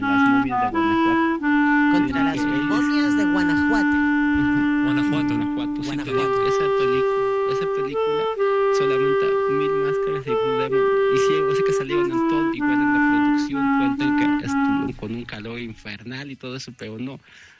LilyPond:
\new Staff \with { instrumentName = "clarinet" } { \time 4/4 \tempo 4 = 129 cis'4 b8 e'4. d'4~ | d'8 cis'8 d'2.~ | d'1~ | d'4 g'2.~ |
g'4 a'4 g'2~ | g'2 a'4 g'4~ | g'4. f'8 e'4 d'4~ | d'4 cis'4 d'4 cis'4 | }